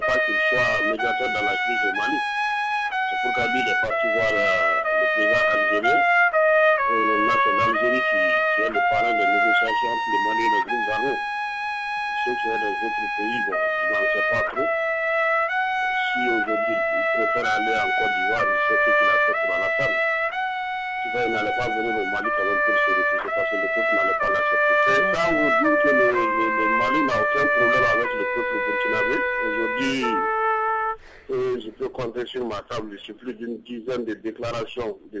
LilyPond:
\new Staff \with { instrumentName = "trumpet" } { \time 4/4 \tempo 4 = 62 dis''4 fis''4 gis''4 fis''4 | e''4 dis''4 f''8 dis''8 cis''4 | dis''4 f''4 ais''4 gis''4~ | gis''2 dis''4 e''4 |
fis''4 e''4 fis''4 d''4 | e''4 fis''2 d''4 | e''4 d''4 e''8 d''8 c''4 | d''4 b'2 a'4 | }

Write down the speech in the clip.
pas qu'il soit médiateur dans la crise au Mali. C'est pourquoi lui, il est parti voir euh, le président algérien. Et maintenant, c'est l'Algérie qui, est le parrain des négociations entre les Mali et les groupes armés. Ce qui est des autres pays, bon, je n'en sais pas trop. Si aujourd'hui, il préfère aller en Côte d'Ivoire, il sait ce qu'il a fait pour Alassane il n'allait pas venir au Mali quand même pour se réfugier parce que le peuple n'allait pas l'accepter. Et sans vous dire que le, Mali n'a aucun problème avec le peuple burkinabé, aujourd'hui, euh, je peux compter sur ma table, je suis plus d'une dizaine de déclarations de